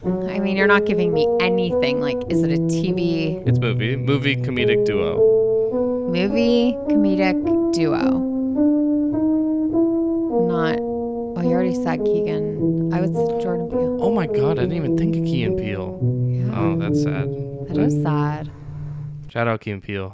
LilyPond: \new Staff \with { instrumentName = "tuba" } { \time 4/4 \tempo 4 = 105 fis4 gis4 ais4 b4 | e4 fis4 b,2 | gis4 a4 b4 cis'4 | d'4 e'4 c'4 d'4 |
dis'4 e'4 ais2 | b4 gis4 e4 ais4 | b8 ais8 gis8 fis8 e4 fis4 | b,4 e8 d8 cis4 d4 | }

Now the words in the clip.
I mean, you're not giving me anything. Like, is it a TV It's movie movie comedic duo. movie comedic duo? Not. Oh, you already said Keegan. I would say Jordan Peele. Oh my god, I didn't even think of Key and Peele. Yeah, Oh, that's sad. that I- is sad. Shout out Key and Peele.